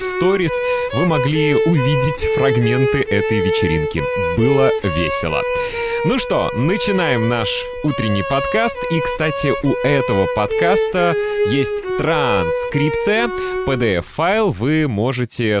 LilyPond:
\new Staff \with { instrumentName = "violin" } { \time 4/4 \tempo 4 = 137 fis'4 b'4 cis''8 b'8 a'4 | b'4 a'4 gis'4 a'4~ | a'4 b'4 a'4 cis''4 | b'4 ais'4 b'2~ |
b'2 cis''2 | b'4 cis''4 b'2 | a'4 gis'2 fis'8 b'8~ | b'4 ais'4 fis'2 | }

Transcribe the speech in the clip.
сторис вы могли увидеть фрагменты этой вечеринки. Было весело. Ну что, начинаем наш утренний подкаст. И, кстати, у этого подкаста есть транскрипция. PDF-файл вы можете